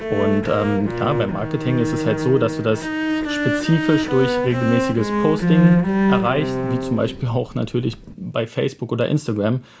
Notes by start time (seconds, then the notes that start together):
0.00 A3
0.46 A#3
0.85 A#2
1.30 D#3
2.81 D#4
3.25 D4
3.63 D#4
4.07 B3
4.52 C4
4.96 G#3
5.41 F3
5.84 G3
6.27 C3